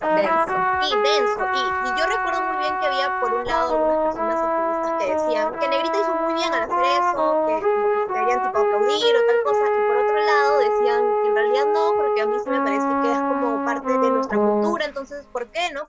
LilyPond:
\new Staff \with { instrumentName = "trombone" } { \time 4/4 \tempo 4 = 130 dis'8 e'8 fis'4 gis'4 fis'4~ | fis'2.~ fis'8 e'8 | dis'4 e'2 dis'4 | e'2~ e'8 f'4 dis'8~ |
dis'8 gis'4 fis'4 gis'4 ais'8~ | ais'8 gis'2.~ gis'8~ | gis'2. cis'4~ | cis'2 c'4 gis4 | }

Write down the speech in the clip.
Denso. Sí, denso. Y, y, yo recuerdo muy bien que había, por un lado, algunas personas activistas que decían que Negrita hizo muy bien al hacer eso, que como que deberían tipo aplaudir o tal cosa. Y por otro lado, decían, en realidad no, porque a mí sí me parece que es como parte de nuestra cultura. Entonces, ¿por qué no?